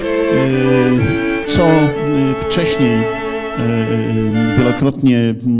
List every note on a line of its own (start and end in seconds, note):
0.00 0.49 A3
0.00 0.49 E4
0.00 0.49 A4
0.00 0.48 C5
0.49 0.95 B3
0.49 0.95 D4
0.49 0.96 G4
0.49 0.99 B4
0.95 1.43 C#4
0.95 1.43 E4
0.95 4.80 A4
0.95 1.45 G5
1.45 1.93 D4
1.45 1.93 F#5
1.93 4.31 A3
1.93 4.33 C#4
1.93 4.33 E5
4.31 4.79 D4
4.31 4.80 D4
4.31 4.80 F5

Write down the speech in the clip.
yy, co yy, wcześniej yy, wielokrotnie